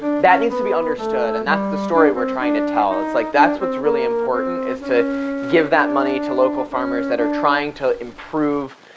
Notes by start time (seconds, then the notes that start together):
0.00 D4
0.25 C#4
0.48 B3
0.97 A3
1.45 G3
1.93 D4
2.14 C4
2.39 D4
2.89 D#4
3.34 D4
3.59 C4
3.83 A#3
4.31 C4
4.79 C#4
5.72 D4
6.71 C#4
7.16 D4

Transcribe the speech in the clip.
That needs to be understood, and that's the story we're trying to tell. It's like that's what's really important is to give that money to local farmers that are trying to improve